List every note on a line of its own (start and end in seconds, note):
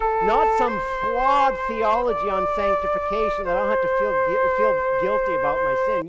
0.00 0.66 A4
0.66 2.04 C5
2.07 3.44 D5
3.44 6.02 C5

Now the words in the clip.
Not some flawed theology on sanctification that I don't have to feel, feel guilty about my sin.